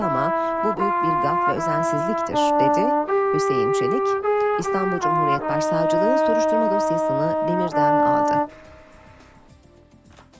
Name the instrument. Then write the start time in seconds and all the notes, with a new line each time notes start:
trombone
0.00 E4
0.78 F4
1.55 E4
2.31 D4
3.07 G4
4.22 G#4
4.63 G4
5.01 F4
5.40 D#4
7.71 D4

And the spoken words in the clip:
ama bu büyük bir gaf ve özensizliktir dedi Hüseyin Çelik. İstanbul Cumhuriyet Başsavcılığı soruşturma dosyasını Demir'den aldı.